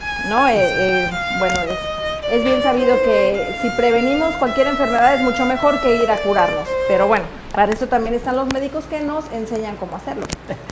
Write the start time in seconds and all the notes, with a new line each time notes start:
0.00 G#5
0.55 G5
1.11 F5
1.66 D#5
2.21 D5
2.77 C5
3.34 F5
4.45 E5
5.01 F5
5.54 E5
6.10 D5
6.65 C5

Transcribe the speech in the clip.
¿no? Eh, eh, bueno, es es bien sabido que si prevenimos cualquier enfermedad es mucho mejor que ir a curarnos. Pero bueno, para eso también están los médicos que nos enseñan cómo hacerlo.